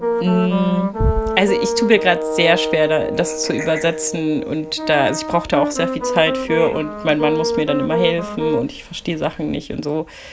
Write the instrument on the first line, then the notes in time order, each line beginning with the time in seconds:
bassoon
0.00 A#3
0.24 A3
0.49 G3
0.93 A3
1.45 A#3
1.92 D#3
4.75 D#4
5.51 D4
5.74 C4
5.99 B3
6.24 C4
6.47 A#3
6.70 G#3
7.17 A#3
7.65 C4
7.89 A#3
8.16 G#3
8.38 A#3